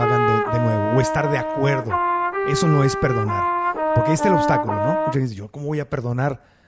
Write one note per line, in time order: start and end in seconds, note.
0.00 0.45 G#4
0.45 1.86 D#4
1.90 2.32 F4
2.32 3.26 G4
3.28 3.75 F4
3.76 4.18 D#4
4.18 4.65 D4
4.70 5.15 D#4